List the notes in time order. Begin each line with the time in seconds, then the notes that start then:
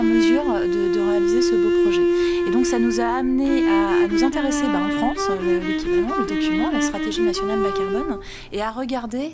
0.00 E4
0.40 F4
3.47 E4
3.88 F4
4.10 E4
4.32 D4
5.15 G4
5.41 F4
5.61 D#4
5.85 F4
6.08 G4
6.28 D#4
6.71 D4
6.93 D#4
7.15 F4
7.34 G4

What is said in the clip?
en mesure de, réaliser ce beau projet. Et donc ça nous a amené à, nous intéresser bah, en France, l'équivalent, le, document, la stratégie nationale bas carbone, et à regarder